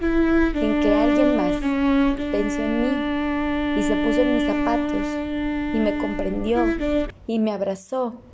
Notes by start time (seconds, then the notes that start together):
0.00 E4
0.54 D4
1.61 C#4
2.17 D4
6.54 E4
6.79 D4